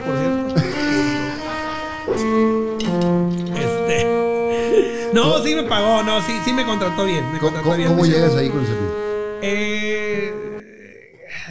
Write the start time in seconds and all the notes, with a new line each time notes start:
0.00 C4
0.72 D4
1.37 D#4
2.15 A3
2.85 F3
3.55 A#3
5.68 D#4
7.76 C4
8.13 A#3
8.48 G#3